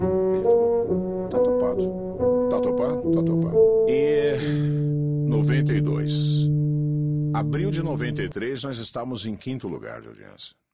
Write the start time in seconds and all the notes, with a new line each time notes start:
0.00 F#3
0.44 A#3
0.89 F#3
1.33 B3
1.75 F#3
2.19 B3
3.03 E3
3.52 A3
4.38 D3